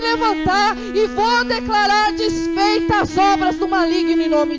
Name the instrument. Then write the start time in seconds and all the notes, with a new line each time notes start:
viola
0.00 D#4
0.51 B3
2.06 E4
3.08 D#4
3.57 E4